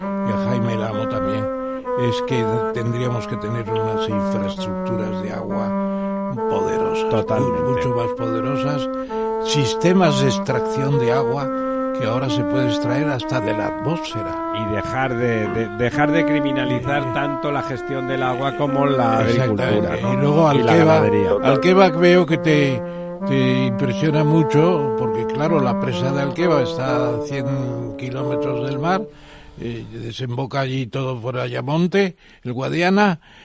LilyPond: \new Staff \with { instrumentName = "bassoon" } { \time 4/4 \tempo 4 = 66 g4 c'4 b8 a8 gis4 | a8 g8 fis4 g4 a4 | b4 c'4 a4 g8 a8 | ais8 c'4 d'4 dis'4 e'8~ |
e'8 f'4 d'4 e'4 f'8~ | f'8 c'4 f8 g8 a8 ais8 c'8~ | c'8 f4 g4 a4. | g8 f8 e8 d8 cis4 d4 | }